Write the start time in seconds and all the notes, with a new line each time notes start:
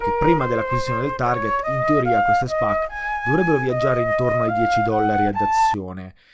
0.00 A#4
0.39 C5
1.24 C#5
1.63 D#5
2.04 F5
2.47 D#5
2.88 G#5
3.69 D#5
4.48 F5
4.89 F#5
5.34 A5